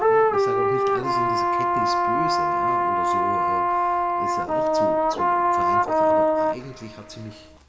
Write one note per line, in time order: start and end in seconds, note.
0.00 0.33 A4
0.33 1.02 G4
1.02 4.47 F4
4.47 5.16 D#4
5.17 5.86 F4
5.88 6.57 D#4